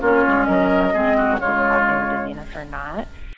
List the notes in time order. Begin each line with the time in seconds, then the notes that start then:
0.00 A#3 C#4 F4 C#5
0.27 G#3
0.43 F#3 A#4 D#5
0.93 G#3 C4 G#4
1.17 F#4
1.39 C#3 G#3 F4 C#5